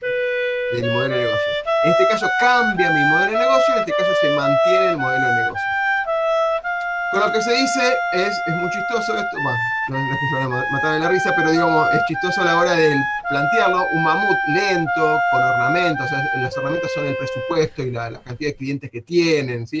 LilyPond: \new Staff \with { instrumentName = "clarinet" } { \time 4/4 \tempo 4 = 109 b'4. cis''8 d''4 e''4 | fis''4 g''4 e''4 d''4 | e''4 fis''4 g''4 e''4 | f''1~ |
f''4 a''4 ais''4 gis''4 | g''4 f''4 g''4 gis''4 | f''4 g''2 f''4~ | f''4 g''4 c''2 | }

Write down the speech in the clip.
del modelo de negocio. En este caso cambia mi modelo de negocio, en este caso se mantiene el modelo de negocio. Con lo que se dice, es, es muy chistoso esto, bueno, no, es que se van a matar de la risa, pero digamos, es chistoso a la hora de plantearlo, un mamut lento, con ornamentos, o sea, los ornamentos son el presupuesto y la, cantidad de clientes que tienen, ¿sí?